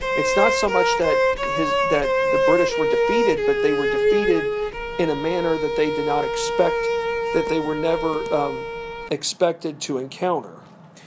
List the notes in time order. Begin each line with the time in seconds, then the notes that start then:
0.00 C5
0.67 A#4
1.02 C5
1.36 C#5
2.02 C5
2.69 A#4
3.36 G#4
4.72 A#4